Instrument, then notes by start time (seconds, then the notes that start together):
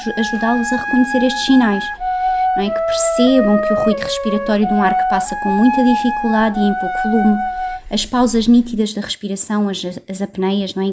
flute
0.00 G#5
1.97 F#5
2.63 E5
3.26 D#5
3.91 C#5
4.60 F#5
5.23 G#5
6.52 F#5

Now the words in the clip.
ajudá a reconhecer estes sinais. Não é que percebam que o ruído respiratório de um ar que passa com muita dificuldade e em pouco volume, as pausas nítidas da respiração, as, as apneias, não é?